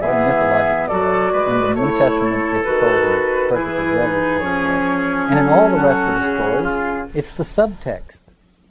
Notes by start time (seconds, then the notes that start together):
0.00 E3 B3 G#4 E5
0.87 F#3 F#4 A4 D5
1.32 G#3 B4
1.73 A3 E4 C#5
2.24 A4
2.64 D#3 F#4 B4
3.52 E3 E4 G#4
3.98 D#4
4.39 F3 C#4 C#5
5.30 F#3 A4
5.75 F#4
6.18 C#3 G#4
6.62 F4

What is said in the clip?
way, a mythological way. In the New Testament, it's told in a perfectly revelatory way. And in all the rest of the stories, it's the subtext